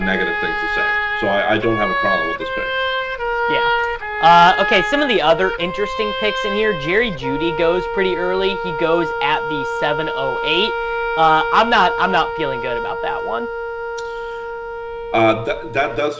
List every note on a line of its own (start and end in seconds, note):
0.00 1.60 G#4
1.60 2.39 C#5
2.39 3.18 C5
3.18 3.98 A#4
4.00 5.20 G#4
5.21 5.58 A#4
5.58 7.18 C5
7.21 15.99 A#4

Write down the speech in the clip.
negative things to say. So I, I don't have a problem with this pick. Yeah. Uh, okay, some of the other interesting picks in here. Jerry Jeudy goes pretty early. He goes at the 708. Uh, I'm not. I'm not feeling good about that one. Uh, that that does